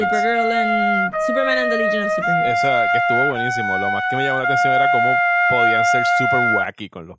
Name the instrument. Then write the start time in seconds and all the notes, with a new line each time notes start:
trumpet
0.00 F5
1.12 D#5
2.21 F5
3.34 F#5
4.42 F5